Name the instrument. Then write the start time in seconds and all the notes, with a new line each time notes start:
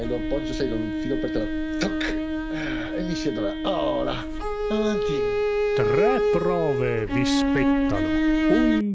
viola
0.00 D#4
4.40 G#4
7.09 C#4
7.93 D#4